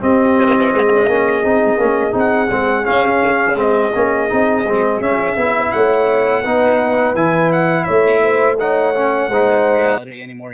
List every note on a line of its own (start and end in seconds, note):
0.00 1.07 C4
0.00 0.73 C4
0.00 0.71 G4
0.00 2.16 D#5
0.71 1.07 G#3
0.71 5.71 G#4
1.07 1.43 A#3
1.07 1.43 C#4
1.43 1.77 C4
1.43 1.78 D#4
1.77 2.12 A#3
1.77 2.11 C#4
2.11 2.49 C4
2.11 2.47 D#4
2.18 2.85 F#5
2.50 2.87 G#3
2.50 2.83 C4
2.83 3.54 C#4
2.83 3.55 C#4
2.83 3.56 F5
3.55 3.91 G#3
3.55 3.92 C4
3.55 5.01 D#5
3.95 4.30 A#3
3.95 4.29 C#4
4.29 4.64 C4
4.29 4.64 D#4
4.64 5.00 G#3
4.64 5.01 C4
5.00 5.36 C#4
5.00 5.37 C#4
5.00 5.72 E5
5.36 5.72 B3
5.36 6.44 E4
5.72 6.45 A3
5.72 6.41 C#5
5.72 7.15 F#5
6.41 7.14 B3
6.41 7.15 D#4
6.41 7.84 B4
7.14 7.85 E3
7.14 8.58 E4
7.14 7.51 G#5
7.52 7.83 F#5
7.83 9.28 A3
7.83 8.20 C#5
7.83 8.55 E5
8.22 8.58 C5
8.58 8.94 D#4
8.58 9.29 C#5
8.58 9.98 F#5
8.94 9.30 C#4
9.28 9.98 G#3
9.28 9.98 D#4
9.28 9.98 C5